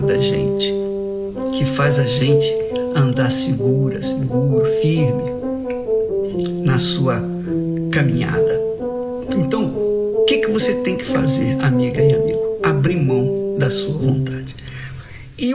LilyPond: \new Staff \with { instrumentName = "tuba" } { \time 4/4 \tempo 4 = 133 g2. c'4 | b4 a4 b4 c'4 | g4 c'8 b8 a4 b4 | c'8 b8 a8 g8 f2~ |
f8 e2 a4 b8~ | b8 c'4 gis4 a4 b8~ | b8 c'4. b8 a4. | g8 f8 g2 c4 | }